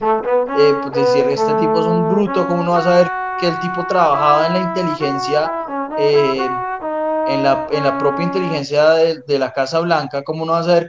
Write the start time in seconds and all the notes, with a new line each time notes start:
0.00 A3
0.24 B3
0.46 C#4
0.93 B3
1.35 A3
2.25 C#4
2.75 F#4
4.13 E4
5.00 F#4
5.44 E4
5.67 C#4
5.90 D#4
6.13 E4
6.38 F#4
6.81 D#4
7.70 C#4